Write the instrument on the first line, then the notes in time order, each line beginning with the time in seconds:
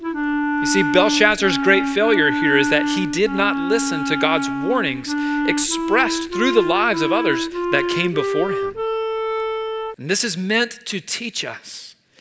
clarinet
0.00 E4
0.13 D4
1.38 C#4
1.98 D4
3.23 C#4
5.05 D4
5.67 E4
6.28 F4
6.88 E4
7.50 F4
8.11 G4
8.74 A4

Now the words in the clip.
You see, Belshazzar's great failure here is that he did not listen to God's warnings expressed through the lives of others that came before him. And this is meant to teach us